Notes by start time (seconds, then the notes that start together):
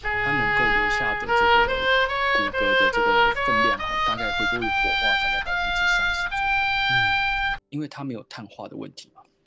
0.03 G#4
1.27 A#4
1.67 C5
2.08 C#5
2.53 C5
2.92 A#4
3.35 C#5
3.78 D#5
4.17 F5
4.61 G5
5.45 F5
6.31 G5